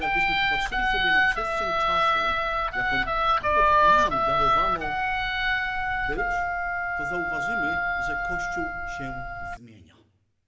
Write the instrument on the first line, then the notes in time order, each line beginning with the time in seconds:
oboe
0.00 G5
0.71 F#5
1.35 E5
2.72 F#5
3.06 E5
3.43 D5
4.10 E5
4.80 F#5
6.16 F5